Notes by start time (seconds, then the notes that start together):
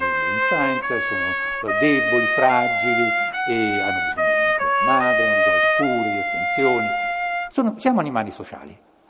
0.00 C5
0.81 C#5
1.67 D#5
2.48 F5
3.32 F#5
4.16 D#5
4.58 C#5
5.00 D#5
5.82 F5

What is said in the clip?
lunga, infanzia, sono eh, deboli, fragili hanno bisogno della madre, hanno bisogno di cure, di attenzioni. Sono, siamo animali sociali.